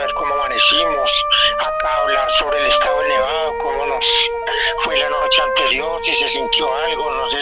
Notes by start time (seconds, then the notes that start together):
0.00 D5
1.62 D#5
2.46 D5
2.85 C5
3.27 A#4
4.89 C5
5.76 A#4